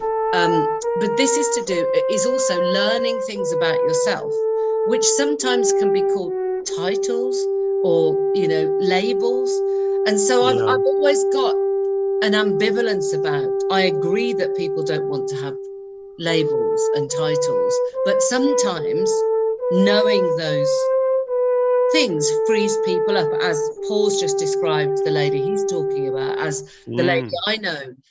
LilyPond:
\new Staff \with { instrumentName = "horn" } { \time 4/4 \tempo 4 = 72 a'4 ais'4 c''2 | b'4 a'4. g'4 fis'8 | g'1~ | g'1~ |
g'2.~ g'8 a'8~ | a'8 b'4 c''8 b'8 a'4 b'8~ | b'8 c''4 b'4 a'4.~ | a'8 g'2.~ g'8 | }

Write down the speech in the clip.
Um, but this is to do is also learning things about yourself, which sometimes can be called titles or you know labels. And so I've, I've always got an ambivalence about i agree that people don't want to have labels and titles but sometimes knowing those things frees people up as paul's just described the lady he's talking about as the mm. lady i know.